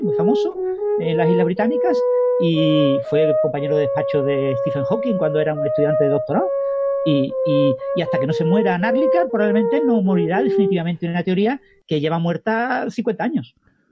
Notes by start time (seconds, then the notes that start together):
0.00 G#4
0.54 F#4
0.77 G#4
1.01 A#4
1.56 B4
2.53 C#5
3.03 D#5
3.55 C#5
5.53 D#5
6.28 C#5
7.28 C5
7.78 C#5
8.04 C5
8.27 A#4
8.80 C5
9.29 A#4
10.05 G#4
10.32 G4